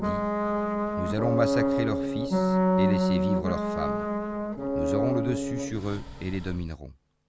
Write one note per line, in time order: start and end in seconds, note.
0.00 1.13 G#3
1.16 2.30 C#3
2.30 3.42 F#3
3.42 4.55 G#3
4.55 5.69 C#3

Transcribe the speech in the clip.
dit Nous allons massacrer leurs fils et laisser vivre leurs femmes. Nous aurons le dessus sur eux et les dominerons.